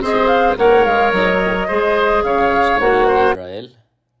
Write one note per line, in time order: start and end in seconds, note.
0.00 0.56 C4
0.00 0.57 G#4
0.00 0.57 C5
0.00 0.27 D#5
0.27 0.54 F5
0.58 0.85 A#3
0.58 1.68 A#4
0.58 1.67 C#5
0.58 0.84 F#5
0.84 1.12 G#3
0.84 1.12 F5
1.12 1.67 F#3
1.12 2.23 D#5
1.67 2.23 G#3
1.67 2.80 G#4
1.67 2.22 C5
2.23 2.79 C#3
2.23 3.07 C#5
2.23 2.79 F5
2.79 3.35 A#3
2.79 3.35 F#4
2.79 3.34 F#5
3.07 3.35 C5